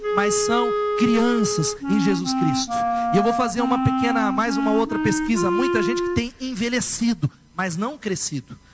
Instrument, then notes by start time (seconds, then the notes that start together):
clarinet
0.00 G#4
1.80 C#4
2.21 C4
2.66 A#3
3.55 C4
4.43 C#4
4.85 D#4
5.33 F4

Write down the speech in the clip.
mas são crianças em Jesus Cristo. E eu vou fazer uma pequena, mais uma outra pesquisa. Muita gente que tem envelhecido, mas não crescido.